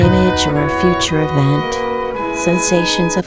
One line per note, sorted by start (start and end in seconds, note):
0.00 1.61 B3
0.00 0.54 D#4
0.00 1.06 F#4
0.00 0.53 B4
0.54 1.07 E4
0.54 1.07 C#5
1.06 2.15 F#4
1.06 3.20 B4
1.06 2.14 D#5
1.61 2.14 A#3
2.14 3.20 G#3
2.14 2.69 E4
2.14 3.20 G#5
2.69 3.20 D#4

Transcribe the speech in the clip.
image or a future event, sensations of